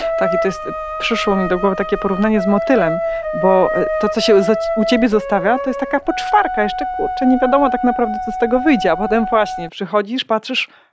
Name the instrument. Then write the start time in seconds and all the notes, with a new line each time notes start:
flute
0.00 E5
0.46 D#5
2.32 E5
3.22 D#5
4.15 E5
5.10 C#5
6.00 F#5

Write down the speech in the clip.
Tak, i to jest przyszło mi do głowy takie porównanie z motylem, bo e, to, co się u ciebie zostawia, to jest taka poczwarka. Jeszcze kurczę, nie wiadomo tak naprawdę, co z tego wyjdzie, a potem właśnie przychodzisz, patrzysz,